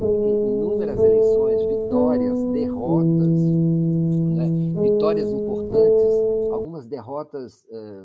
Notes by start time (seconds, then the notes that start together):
0.00 G#3
0.96 A3
1.90 B3
2.85 E3
4.75 G#3
5.72 A3